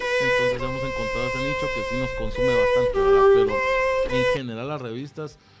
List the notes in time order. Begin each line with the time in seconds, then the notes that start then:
0.00 B4
0.59 C5
2.35 B4
2.93 G4
3.48 C5
4.09 B4